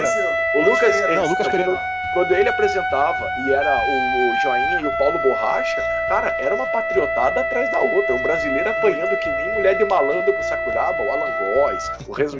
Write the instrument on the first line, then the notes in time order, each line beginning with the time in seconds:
trumpet
0.00 E5
1.22 F#5
3.61 G5
4.82 E5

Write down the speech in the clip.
Lucas Silva. O Lucas-. Não, Lucas Pereira. Quando ele apresentava e era o, Joinha e o Paulo Borracha, cara, era uma patriotada atrás da outra. O brasileiro apanhando que nem mulher de malandro pro Sakuraba, o Alan Góes, o Renzo